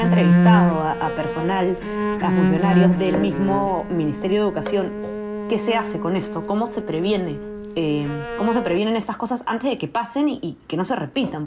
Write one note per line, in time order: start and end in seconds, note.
0.00 0.72 F3
0.72 1.81 A#3
1.83 2.20 G#3
2.21 2.56 F#3
2.56 2.93 F3
2.94 3.30 D#3
3.30 3.66 C#3
3.66 8.05 G#3
8.05 8.78 A#3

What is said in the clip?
entrevistado a personal, a funcionarios del mismo Ministerio de Educación? ¿Qué se hace con esto? ¿Cómo se previene? Eh, ¿Cómo se previenen estas cosas antes de que pasen y, que no se repitan,